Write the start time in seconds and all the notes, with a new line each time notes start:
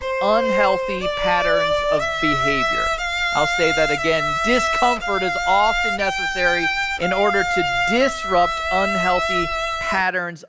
0.01 C5
1.00 D5
2.00 E5
2.97 F5
3.98 E5
5.00 F5
5.98 G5
7.00 F5
8.00 E5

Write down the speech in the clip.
unhealthy patterns of behavior. I'll say that again. Discomfort is often necessary in order to disrupt unhealthy patterns